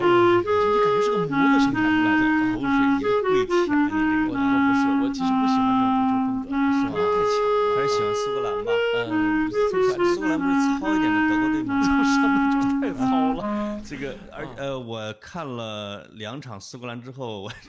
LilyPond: \new Staff \with { instrumentName = "clarinet" } { \time 4/4 \tempo 4 = 139 f'4 gis'2 cis'4 | dis'2 cis'4 gis'8 fis'8 | f'8 d'8 dis'4 cis'2 | c'2. cis'4 |
gis'1 | ais'4 dis'4 gis'8 fis'8 f'8 dis'8 | cis'4 dis'2 cis'4~ | cis'2 c'4 gis4 | }